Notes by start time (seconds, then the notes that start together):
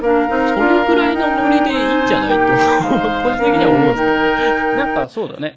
0.00 A#3 D4 A#4 F5
0.28 C4 D#4
0.57 D4 F4
0.87 A#3 D4
1.12 D#4 G5
1.41 D4
1.68 C4 C5 G#5
2.26 A#3 G4 G5
2.80 G#3 C5 F5
3.38 A#3 D4 A#4
3.93 D#3 D#4 G5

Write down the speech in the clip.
それぐらいのノリでいいんじゃないって個人的には思うんですけどね。なんかそうだね。